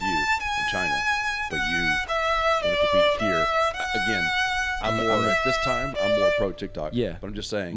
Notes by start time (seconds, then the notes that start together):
0.00 A5
0.39 G#5
1.50 F#5
2.08 E5
2.62 D5
3.19 E5
3.73 F#5
4.83 E5
5.94 D5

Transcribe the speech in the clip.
you in China, but you want to compete here. Again, I'm, I'm more gonna- at this time. I'm more pro TikTok. Yeah. but I'm just saying.